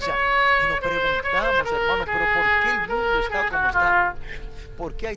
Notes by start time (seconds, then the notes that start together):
0.00 C#5
0.81 C5
1.23 C#5
1.42 C5
1.64 A#4
2.06 G#4
2.88 A#4
3.30 G#4
3.51 F#4
3.72 F4